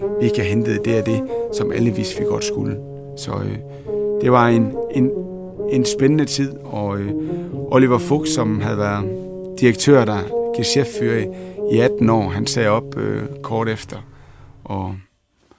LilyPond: \new Staff \with { instrumentName = "tuba" } { \time 4/4 \tempo 4 = 140 gis2 cis'8 c'8 ais8 gis8 | fis4 gis4 cis2~ | cis4 gis4 cis'8 c'8 ais8 gis8 | fis4 gis4 cis2~ |
cis8 dis8 f8 cis8 fis8 f8 dis4 | cis4 fis2 gis4 | ais4. gis8 fis4 gis4 | cis1 | }